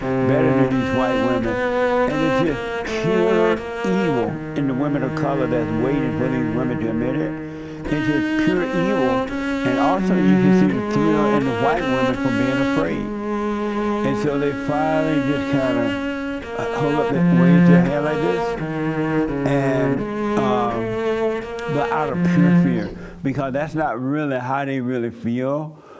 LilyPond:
\new Staff \with { instrumentName = "cello" } { \time 4/4 \tempo 4 = 84 c4 c'4 b4 c'8 ais8 | a4 ais4 dis2~ | dis2. dis'4 | c'4 cis'4 fis4 gis4 |
ais8 c'8 cis'4 gis2 | cis'2. ais4 | f4 ais4 dis4 cis4 | gis4 a4 ais4 f4 | }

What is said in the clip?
better than these white women, and it's just pure evil in the women of color that's waiting for these women to admit it. It's just pure evil, and also you can see the thrill in the white women from being afraid. And so they finally just kind of uh, hold up, their, raise their hand like this, and um, but out of pure fear, because that's not really how they really feel.